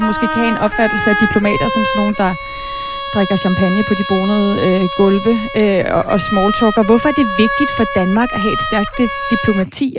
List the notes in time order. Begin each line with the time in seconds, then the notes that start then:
0.00 D#4
0.70 G#4
1.42 C5
2.12 C#5
6.08 D#5
6.81 C#5
8.19 D#5
8.92 C#5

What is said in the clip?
måske kan have en opfattelse af diplomater som sådan nogen, der drikker champagne på de bonede øh, gulve øh, og, og smalltalker. Hvorfor er det vigtigt for Danmark at have et stærkt diplomati,